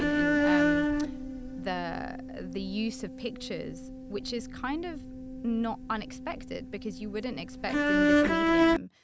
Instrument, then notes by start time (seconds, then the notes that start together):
cello
0.00 D4
1.03 C4
7.73 D4
8.28 E4